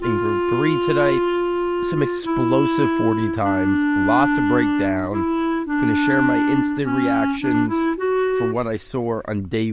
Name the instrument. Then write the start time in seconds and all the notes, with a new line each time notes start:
clarinet
0.00 F4
2.23 E4
3.41 D4
5.11 E4
5.65 D4
6.82 C#4
7.39 D4
7.67 E4
7.97 F#4